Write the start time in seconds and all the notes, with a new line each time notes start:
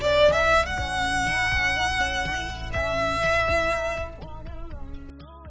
0.00 D5
0.32 E5
0.65 F#5
2.72 E5